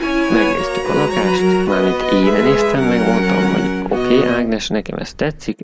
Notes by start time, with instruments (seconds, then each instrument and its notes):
0.00 cello C#4, viola E4, violin C#5 G#5
0.28 cello B3
0.54 cello A#3, viola F#4, violin A#5
0.84 cello G#3, violin B4
1.10 cello F#3, violin C#5
1.25 violin B4
1.40 violin A#4
1.66 cello B3, violin B4 D#5
2.22 cello G#3, viola G#4, violin E5
2.76 cello F#3, viola C#4, violin A#4 F#5
3.90 cello B2, viola B3, violin F#4 D#5